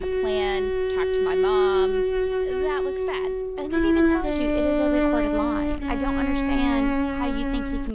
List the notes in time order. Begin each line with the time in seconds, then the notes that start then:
0.00 F#4
3.71 E4
4.22 D4
5.79 C#4